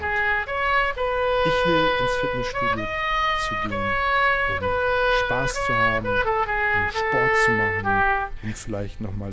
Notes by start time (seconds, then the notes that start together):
0.00 G#4
0.47 C#5
0.96 B4
2.53 C#5
2.76 D#5
3.70 C#5
4.61 B4
5.54 C#5
6.04 B4
6.25 A4
6.46 G#4
6.94 A4
7.83 G4